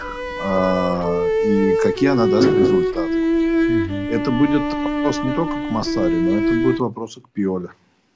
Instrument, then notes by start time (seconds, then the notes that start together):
viola
0.00 B4
1.02 A4
1.95 F#4
2.94 E4
3.88 D4
5.84 E4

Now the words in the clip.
а, и какие она даст результаты. Угу. Это будет вопрос не только к Массаре, но это будет вопрос и к Пиоле.